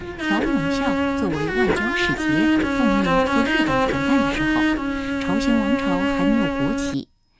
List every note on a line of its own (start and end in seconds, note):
0.00 0.19 F4
0.19 0.41 D#4
0.44 1.31 C#4
1.33 1.47 G#4
1.47 1.69 F#4
1.75 2.17 F4
2.17 2.60 D#4
2.62 3.05 C#4
3.05 3.26 C4
3.26 3.46 C#4
3.46 3.67 D#4
3.67 3.89 C4
3.91 4.35 C#4
4.35 4.76 D#4
4.76 6.94 C#4